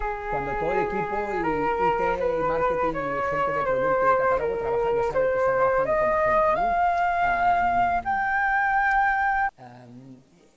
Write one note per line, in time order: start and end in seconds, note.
0.00 1.43 G#4
1.43 2.16 A#4
2.19 2.92 B4
2.93 3.66 C#5
3.66 4.39 C5
4.39 5.12 A#4
5.14 5.85 C5
5.85 6.55 D#5
6.55 8.01 F5
8.04 9.49 G5